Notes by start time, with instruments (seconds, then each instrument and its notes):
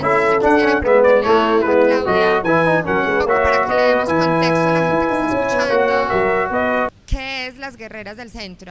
0.00 tuba C#4, trombone E4, horn A4, trumpet E5
0.41 trombone D4, tuba D4, trumpet F#5
0.62 trombone C#4
0.83 tuba G#3, trombone B3, horn B4, trumpet E5
1.03 trumpet D5
1.22 trombone A3, tuba A3, horn E4, trumpet C#5
1.60 tuba G#3, trombone B3, trumpet B4
2.05 tuba F#3, trombone F#4, horn A4, trumpet D#5
2.43 tuba E3, trombone E4, horn B4, trumpet G#5
2.65 trombone D#4
2.84 tuba F#3, trombone C#4, horn A#4, trumpet F#5
3.05 tuba G#3, horn B4
3.24 tuba A#3, trombone F#4, horn C#5, trumpet E5
3.64 tuba B3, horn B4, trumpet D#5
4.07 tuba E3, trombone E4, trumpet G#5
4.89 tuba E4
5.10 tuba D#4
5.27 tuba C#4, horn C#5
5.51 tuba B3
5.68 tuba A#3, trombone F#4, trumpet F#5
6.08 tuba F#3, horn A#4, trumpet E5
6.50 tuba B3, horn B4, trumpet D#5